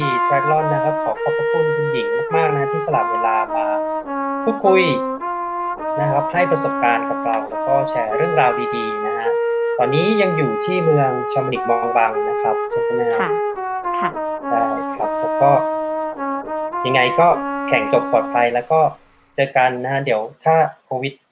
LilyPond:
\new Staff \with { instrumentName = "trombone" } { \time 4/4 \tempo 4 = 104 f'4 dis'4 ais'2 | gis'4 f'4 dis'4 cis'4 | c'4 f'4 dis'4 cis'4~ | cis'4 dis'4 gis'2 |
ais'4 gis'2. | fis'4 gis'4 ais'4 gis'8 fis'8 | f'8 dis'8 cis'4 dis'2 | cis'8 dis'8 f'4 cis'2 | }